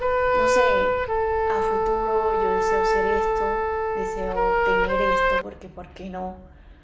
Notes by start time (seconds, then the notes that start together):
0.00 B4
1.08 A4
4.35 A#4
4.87 C5